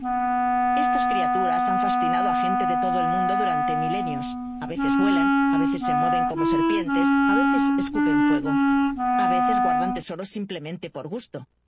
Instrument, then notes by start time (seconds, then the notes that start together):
clarinet
0.00 B3
4.74 C#4
5.78 B3
6.33 E4
6.83 C#4
7.90 D4
8.41 C#4
8.94 B3